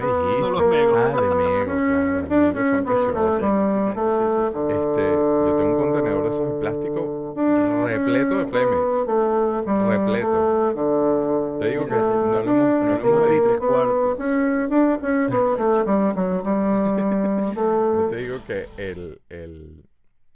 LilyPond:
\new Staff \with { instrumentName = "bassoon" } { \time 4/4 \tempo 4 = 106 b4 ais4 b4 cis'4 | d'8 cis'8 b8 a8 g4 a4 | d1~ | d4 d'4 cis'4 b4 |
a4 g4 a4 d4~ | d4 a4 d'4 ais4 | b4 cis'4 d'8 cis'8 b8 a8 | g8 fis8 g2 a4 | }